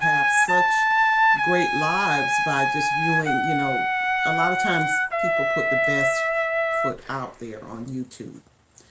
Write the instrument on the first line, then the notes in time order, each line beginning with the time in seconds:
trumpet
0.00 G#5
0.47 A5
1.37 G#5
3.25 F#5
5.11 E5